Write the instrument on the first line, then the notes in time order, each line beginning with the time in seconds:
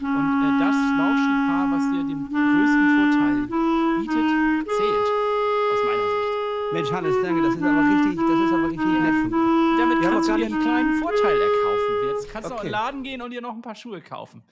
clarinet
0.00 C#4
2.31 D4
3.48 E4
4.04 D#4
4.65 G#4
7.00 F#4
7.26 E4
7.58 D4
8.14 E4
8.73 D#4
9.29 E4
10.47 D#4
11.07 G#4